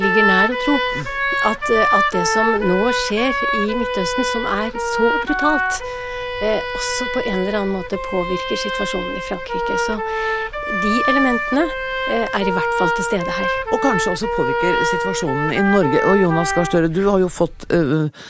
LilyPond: \new Staff \with { instrumentName = "oboe" } { \time 4/4 \tempo 4 = 114 a'4 b'4 cis''4 d''4 | a'4 b'4 cis''4 b'4~ | b'4 ais'4 fis'4 b'4~ | b'2. c''4~ |
c''2 ais'4 a'4 | d''2 c''4. ais'8~ | ais'4 c''4 a'4 ais'4~ | ais'4 a'8 g'8 a'4 g'4 | }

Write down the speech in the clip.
ligger nær å tro, at, eh, at det som nå skjer i Midtøsten, som er så brutalt, eh, også på en eller annen måte påvirker situasjonen i Frankrike. Så de elementene er i hvert fall til stede her. Og kanskje også påvirker situasjonen i Norge. Og Jonas Gahr Støre, du har jo fått uh,